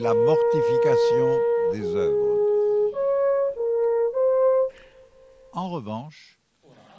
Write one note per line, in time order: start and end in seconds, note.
0.00 1.76 A#4
1.79 2.93 G#4
2.93 3.51 C#5
3.56 4.13 A#4
4.13 4.72 C5